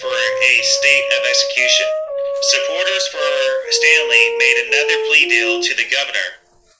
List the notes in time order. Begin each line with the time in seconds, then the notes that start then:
0.00 C5
0.55 C#5
1.56 D#5
2.07 C#5
3.13 C5
3.63 A#4
4.67 A4
5.20 F4